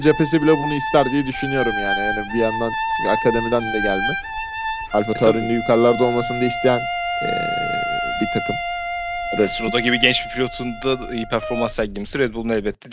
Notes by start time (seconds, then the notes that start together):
0.00 A5
1.32 G5
2.29 A5
3.59 G5
4.22 A5
4.90 F5
11.39 D#5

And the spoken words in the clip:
cephesi bile bunu ister diye düşünüyorum yani. Yani bir yandan çünkü akademiden de gelme. Alfa E. Tauri'nin yukarılarda olmasını da isteyen e, bir takım. Bull. Sunoda gibi genç bir pilotun da iyi performans sergilemesi Red Bull'un elbette